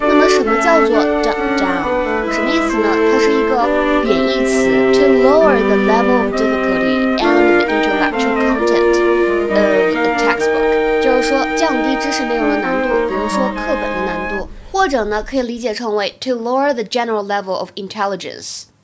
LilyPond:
<<
  \new Staff \with { instrumentName = "trumpet" } { \time 4/4 \tempo 4 = 133 d''4 e''4 fis''2~ | fis''4 e''4 c''2 | d''4 e''2. | d''2 dis''2 |
f''4 g''4 f''8 dis''8 d''4~ | d''4 dis''4 f''4 g''4~ | g''1~ | g''4 ais''4 gis''2 | }
  \new Staff \with { instrumentName = "viola" } { \time 4/4 a'1 | b'2 a'2 | g'1~ | g'1 |
ais'2 c''4 ais'4~ | ais'1~ | ais'1 | c''4 cis''4 c''2 | }
  \new Staff \with { instrumentName = "viola" } { \time 4/4 fis'4 cis'4 d'2~ | d'4 e'2. | d'4 c'2. | b2 c'2 |
f'4 dis'8 d'8 c'4 f'4~ | f'4 dis'4. d'8 dis'4~ | dis'1~ | dis'1 | }
  \new Staff \with { instrumentName = "bassoon" } { \time 4/4 d'4 a4 d'4 cis'4 | b8 a8 gis4 a2 | b4 c'4 c2 | g2 c'2 |
d'4 dis'4 a4 ais4~ | ais8 gis8 g8 dis8 ais4 dis4~ | dis2 dis'4. d'8 | c'8 ais8 gis8 g8 gis2 | }
>>